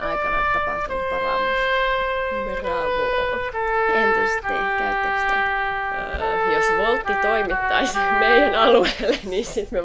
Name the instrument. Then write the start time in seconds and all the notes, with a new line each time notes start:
oboe
0.00 D5
0.89 C5
2.63 B4
3.53 A4
4.42 G4
6.20 A4
7.04 G4
7.48 F#4
7.93 G4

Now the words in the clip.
aikana tapahtunut parannus. Bravo! Entäs te? Käyttekö te? Jos Voltti toimittaisi meidän alueelle, niin sitten me